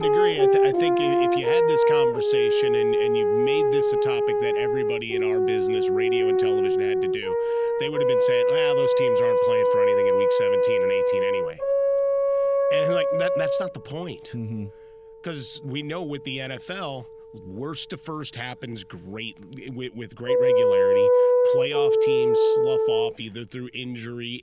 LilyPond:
\new Staff \with { instrumentName = "horn" } { \time 4/4 \tempo 4 = 83 gis'8 g'8 f'4 ais'4 gis'4~ | gis'2. fis'4~ | fis'2 ais'4 b'4~ | b'1 |
cis''2. a'4~ | a'1~ | a'1 | b'2 a'2 | }